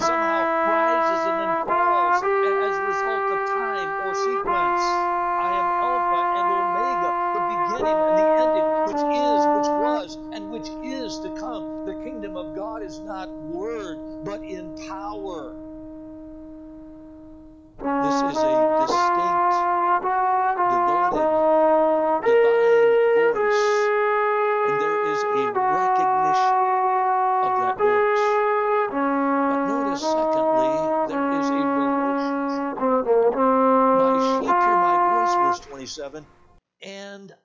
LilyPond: \new Staff \with { instrumentName = "trombone" } { \time 4/4 \tempo 4 = 54 e'4. f'8 g'2 | f'2. dis'4 | d'4 dis'2.~ | dis'1 |
cis'8 dis'8 f'4 fis'8 f'8 dis'4 | ais'4 gis'2 fis'4~ | fis'4 gis'4 cis'4 dis'4 | cis'4. c'16 ais16 c'4 f'4 | }